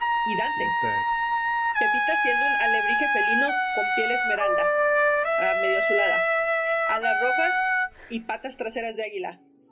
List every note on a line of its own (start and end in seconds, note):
0.00 1.74 A#5
1.74 3.48 G#5
3.48 4.36 F#5
4.39 5.24 D5
5.24 7.01 E5
7.01 7.90 F#5